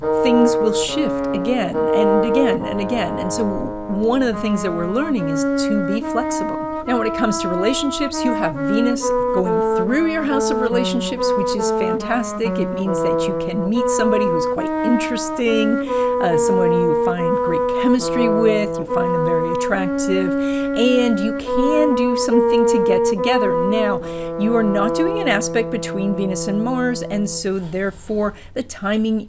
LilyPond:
\new Staff \with { instrumentName = "bassoon" } { \time 4/4 \tempo 4 = 70 dis4 cis4 dis4 gis,4~ | gis,4 gis4 cis'4 dis'4 | e'4. dis'8 cis'8 b8 a8 gis8 | a8 fis8 b8 a8 gis8 fis8 e4 |
b4 dis'4 cis'8 b8 ais4 | b4 e4 b4 cis'4~ | cis'4 b4 ais4 b4 | e1 | }